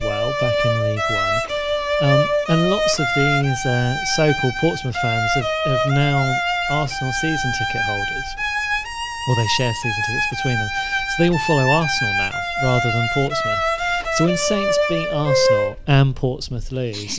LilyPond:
\new Staff \with { instrumentName = "violin" } { \time 4/4 \tempo 4 = 122 d''2 e''4 d''4~ | d''4 dis''4 f''4 g''4~ | g''2 f''4 dis''4 | f''2 g''2~ |
g''4 gis''4 ais''2 | gis''4 g''2 a''4 | g''4 f''2 e''4 | f''8 e''8 d''2 c''4 | }